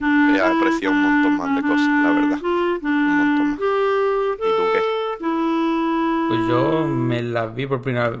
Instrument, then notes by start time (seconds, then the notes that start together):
clarinet
0.00 D4
0.39 E4
0.82 D4
1.41 C#4
1.61 D4
2.40 F4
2.81 D4
3.58 G4
4.38 A4
5.20 E4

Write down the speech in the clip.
he apreciado un montón más de cosas, la verdad. Un montón más. ¿Y tú qué? Pues yo me la vi por primera vez.